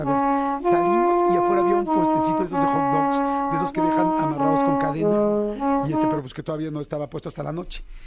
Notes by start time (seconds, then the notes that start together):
0.00 C#4
0.60 F4
1.83 D#4
2.48 C#4
3.72 D#4
4.33 C#4
4.94 G#3
5.56 C#4
5.88 D#4